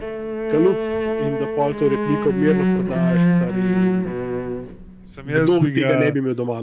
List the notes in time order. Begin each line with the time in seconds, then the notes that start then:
0.00 A3
1.72 G#3
2.28 F#3
2.94 F3
3.47 F#3
4.05 B2